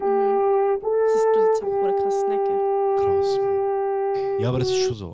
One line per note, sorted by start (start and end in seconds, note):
0.00 0.80 G4
0.83 1.62 A4
1.62 4.49 G4
4.52 4.93 F#4